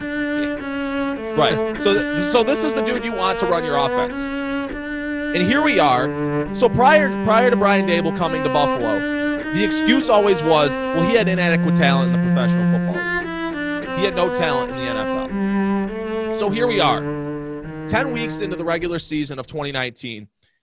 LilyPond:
\new Staff \with { instrumentName = "cello" } { \time 4/4 \tempo 4 = 102 d'4 cis'4 a4 d'4 | a4 ais4 b4 cis'4 | d'2 d4 g4~ | g2 c'4 d'4 |
dis'4 ais4 c'4 f4~ | f2 f'8 e'8 d'8 c'8 | b4 c'4 g4 a4 | d2 dis2 | }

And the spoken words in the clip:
yeah. Right. So, so this is the dude you want to run your offense. And here we are. So prior prior to Brian Daboll coming to Buffalo, the excuse always was, well, he had inadequate talent in the professional football league. He had no talent in the NFL. So here we are, 10 weeks into the regular season of 2019,